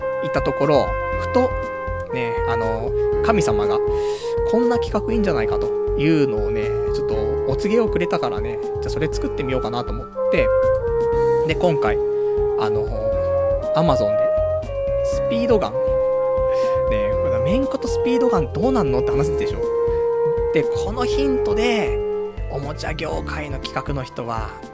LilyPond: \new Staff \with { instrumentName = "horn" } { \time 4/4 \tempo 4 = 86 c''2. ais'4 | gis'2 ais'4 gis'4~ | gis'1~ | gis'2~ gis'8 c''4 ais'8~ |
ais'8 gis'2 cis''4 dis''8~ | dis''4 cis''4. c''4.~ | c''4. ais'4 gis'4. | ais'2 gis'2 | }